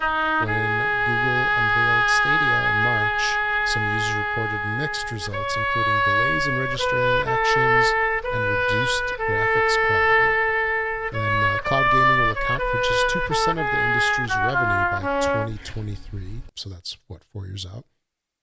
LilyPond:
\new Staff \with { instrumentName = "oboe" } { \time 4/4 \tempo 4 = 124 dis'4 gis'2.~ | gis'1~ | gis'2. cis''4~ | cis''2 b'4 a'4~ |
a'4 b'2 a'4~ | a'2. cis''4 | d''4. cis''8 b'4. a'8 | gis'4. fis'8 f'4 cis'4 | }